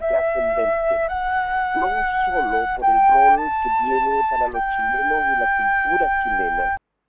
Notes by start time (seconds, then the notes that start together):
0.00 E5
1.08 F#5
2.81 G5
3.36 A5
4.53 G5